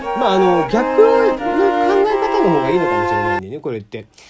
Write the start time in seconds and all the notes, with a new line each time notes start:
0.00 A#3 A#4 C#5 G5
0.65 C4 D#4 C5 G#5
1.37 D4 F4 A#4 F5
2.05 E4 G4 C5 A#5
2.73 F4 A5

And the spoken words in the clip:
まああの逆の考え方の方がいいのかもしれないんでねこれって